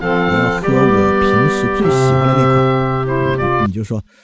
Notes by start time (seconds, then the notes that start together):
0.00 F3 C4 A4 F5
0.61 G3 B3 G4 D5
1.83 C3 C4 E5
3.05 E4 C5
3.37 F4 D5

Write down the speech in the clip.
我要喝我平时最喜欢的那款，你你就说